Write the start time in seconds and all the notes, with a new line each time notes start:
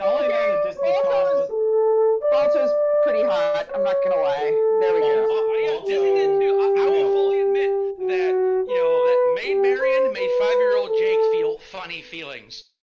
0.00 D5
0.75 C#5
1.49 A4
2.21 D5
3.67 C#5
4.38 A4
5.82 G4
7.97 F#4
8.67 B4
9.44 G4
9.78 C5
10.16 B4
10.87 A4